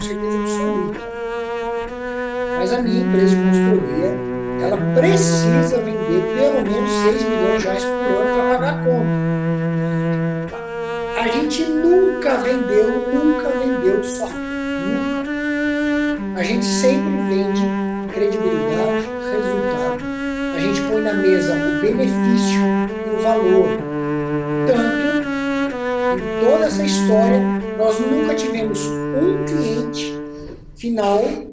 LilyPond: \new Staff \with { instrumentName = "cello" } { \time 4/4 \tempo 4 = 63 gis4 ais4 b4 fis4 | b,4 e4 a4 gis8 a8 | b4 e2 ais4 | b2. cis'4 |
d'4 g2 a4 | b4 cis'4 d'4 g4 | a4 d4 d'8 cis'8 b8 a8 | g4 a4 d2 | }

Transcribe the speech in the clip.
certeza absoluta. Mas a minha empresa de consultoria, ela precisa vender pelo menos 6 milhões de reais por ano para pagar a conta. Tá? A gente nunca vendeu, nunca vendeu software. Nunca. A gente sempre vende credibilidade, resultado. A gente põe na mesa o benefício e o valor. Tanto em toda essa história, nós nunca tivemos um cliente final